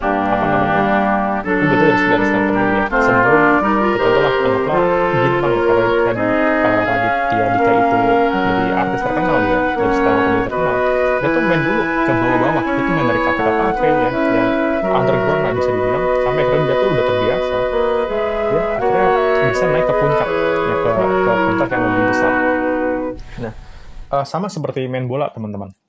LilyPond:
<<
  \new Staff \with { instrumentName = "flute" } { \time 4/4 \tempo 4 = 83 g'2 a'4 ais'4 | c''8 d''4 c''2 cis''8~ | cis''8 dis''4 f''2 fis''8~ | fis''2~ fis''8 dis''4 gis''8~ |
gis''2~ gis''8 fis''4 e''8~ | e''4. dis''2~ dis''8~ | dis''4 e''4 fis''8 e''8 dis''4 | cis''2 b'2 | }
  \new Staff \with { instrumentName = "oboe" } { \time 4/4 d'2 a'4. g'8 | f'4 ais'4. a'4 ais'8~ | ais'8 gis'2 ais'4.~ | ais'8 b'4 cis''4 b'4.~ |
b'4. cis''4. b'4~ | b'8 ais'4 b'2~ b'8~ | b'2 cis''4. b'8~ | b'4 ais'4 fis'2 | }
  \new Staff \with { instrumentName = "clarinet" } { \time 4/4 ais2 d'2 | c'8 d'8 dis'16 f'16 g'4 f'4.~ | f'8 dis'4 cis'2~ cis'8~ | cis'8 dis'4 cis'4 fis'4 e'8~ |
e'2. dis'8 e'8~ | e'8 fis'2.~ fis'8~ | fis'4 gis'4 fis'4. gis'16 a'16 | gis'4 fis'8 e'8 dis'2 | }
  \new Staff \with { instrumentName = "bassoon" } { \time 4/4 g,4 g4 fis4 g4 | a8 ais8 g8 dis8 c8 f4 ais8~ | ais8 c'4 cis'4 ais4 fis8~ | fis8 b4 ais4 b4 e8~ |
e8 e'8 dis'8 cis'8 b8 a8 b8 cis'8~ | cis'8 fis4 b2~ b8~ | b8 ais8 gis4 ais4 b4 | e4 fis4 b,2 | }
>>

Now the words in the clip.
apa namanya? Gue belajar dari stand komedi ya. Sebelum kayak contoh lah, anggaplah bintang ya, kayak uh, Raditya Dika itu jadi artis terkenal dia, jadi stand komedi terkenal. Dia tuh main dulu ke bawah-bawah. Dia tuh main dari kafe ke kafe ya, yang underground lah bisa dibilang, sampai akhirnya dia tuh udah terbiasa. Dia akhirnya bisa naik ke puncak ya ke ke puncak yang lebih besar. Nah, uh, sama seperti main bola teman-teman.